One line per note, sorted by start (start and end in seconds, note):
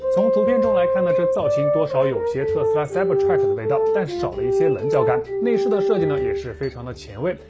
0.00 1.41 C5
1.41 1.89 D5
1.89 2.12 C5
2.12 2.36 A#4
2.39 2.87 A4
2.90 3.59 G4
3.59 4.07 A4
4.07 4.31 F4
4.32 4.78 G4
4.78 5.26 A4
5.26 6.46 G4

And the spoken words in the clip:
从图片中来看呢，这造型多少有些特斯拉 Cybertruck 的味道，但少了一些棱角感。内饰的设计呢，也是非常的前卫。